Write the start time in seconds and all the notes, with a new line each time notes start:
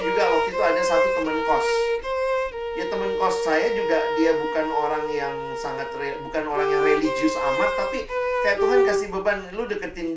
0.00 A#4
0.51 C5
1.24 A#4
2.02 C5
2.51 A#4
6.53 G4
7.03 C5
8.08 B4
8.56 G4